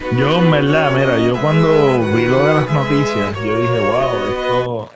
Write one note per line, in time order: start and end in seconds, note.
0.00 0.68 B3
0.00 0.65 D#4
0.00 1.32 F#4
0.00 0.65 B4
0.66 1.34 A#3
0.66 1.33 C#4
0.66 0.98 C#5
0.98 1.31 D#5
1.32 1.99 G#3
1.32 2.00 G#4
1.32 3.32 B4
1.32 2.00 E5
1.99 2.66 D#3
1.99 2.66 F#4
1.99 2.66 F#5
2.66 3.33 G#3
2.66 3.32 G#4
2.66 3.33 E5
3.33 4.00 A#3
3.33 4.66 F#4
3.33 3.98 C#5
3.33 4.34 C#5
3.98 4.66 B3
3.98 4.65 D#5
4.35 4.66 B4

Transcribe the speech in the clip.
Yo, en verdad, mira, yo cuando vi lo de las noticias, yo dije, wow, esto,